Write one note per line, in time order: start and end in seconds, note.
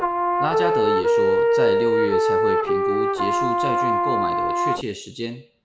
0.00 0.50 F4
0.50 1.03 A4
1.03 2.09 A#4
2.09 2.63 A4
2.66 3.17 G4
3.17 4.78 F4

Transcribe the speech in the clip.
拉加德也说，在六月才会评估结束债券购买的确切时间。